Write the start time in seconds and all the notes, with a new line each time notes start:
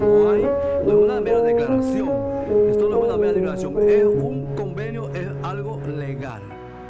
0.00 G#3
0.42 C#4
0.86 G#3
1.26 A#3
1.67 C4
2.05 C#4
2.48 G#3
2.92 A#3
3.12 G#3
3.32 F#3
3.74 G#3
4.14 C#3